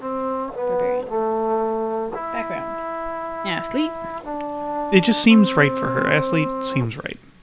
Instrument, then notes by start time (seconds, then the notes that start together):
trombone
0.00 C4
0.53 B3
1.07 A3
2.14 E4
4.23 D4
5.27 C4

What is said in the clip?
Barbarian. Background. Athlete. It just seems right for her. Athlete seems right.